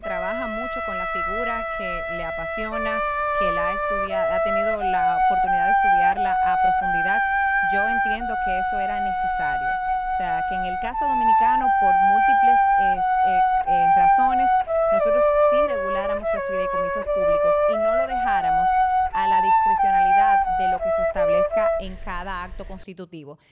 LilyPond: \new Staff \with { instrumentName = "flute" } { \time 4/4 \tempo 4 = 88 e''1 | d''2 e''4 fis''4 | g''4 fis''4 g''2 | fis''1 |
a''4 g''2 fis''4 | g''4 fis''8 e''8 d''4 cis''8 d''16 e''16 | cis''4 d''4 e''8 fis''16 g''16 fis''4 | a''4 g''4 fis''8 e''8 d''8 e''8 | }